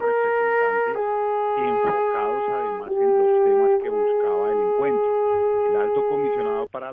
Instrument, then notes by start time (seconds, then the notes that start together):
horn
0.00 A#4
0.94 G#4
2.87 G4
3.81 G#4